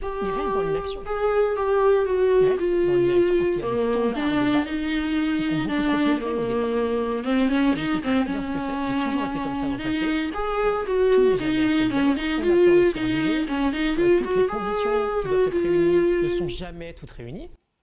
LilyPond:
\new Staff \with { instrumentName = "viola" } { \time 4/4 \tempo 4 = 116 g'2 gis'4 g'4 | fis'4 f'2 ais4 | d'4 dis'2 d'4 | ais2 c'8 cis'8 dis'8 c'8 |
cis'2. dis'4 | gis'4 fis'4 dis'4 cis'8 dis'8 | f'4 dis'4 cis'8 dis'8 f'8 fis'8 | gis'4. fis'8 f'2 | }